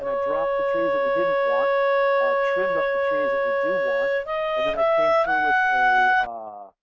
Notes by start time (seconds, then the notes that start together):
0.00 C#5
4.25 D#5
4.75 E5
5.25 F#5